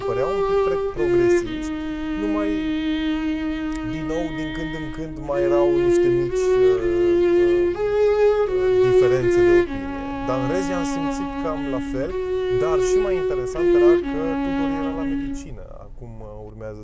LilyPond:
\new Staff \with { instrumentName = "viola" } { \time 4/4 \tempo 4 = 124 g'2 f'4 dis'4~ | dis'1~ | dis'2. f'4~ | f'4 fis'4 f'2 |
gis'4. fis'4. f'4 | cis'1~ | cis'4 fis'2. | f'4 cis'2. | }